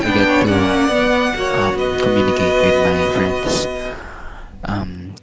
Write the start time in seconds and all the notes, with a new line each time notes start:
0.00 B3 D4 B4 G5
0.27 C#5
0.46 A#3 C#4 D5 F#5
0.88 B3
1.34 A#3 F#4 C#5
1.74 B3 B4 D#5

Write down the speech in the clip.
I get to um, communicate with my friends um,